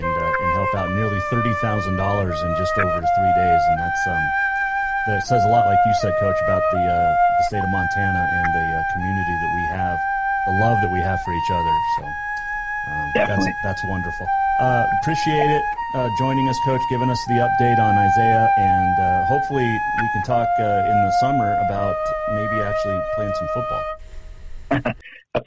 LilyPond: \new Staff \with { instrumentName = "flute" } { \time 4/4 \tempo 4 = 80 c''4 d''2 dis''4 | f''4 g''2 f''4 | dis''4 f''4 g''2 | gis''4 g''2 ais''4 |
gis''2. g''4 | gis''4 ais''2 g''4~ | g''2 gis''4 f''4~ | f''4 dis''2. | }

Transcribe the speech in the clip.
and uh, and help out. Nearly thirty thousand dollars in just over three days, and that's um, that says a lot, like you said, Coach, about the uh, the state of Montana and the uh, community that we have, the love that we have for each other. So um, that's that's wonderful. Uh, appreciate it uh, joining us, Coach, giving us the update on Isaiah, and uh, hopefully we can talk uh, in the summer about maybe actually playing some football. that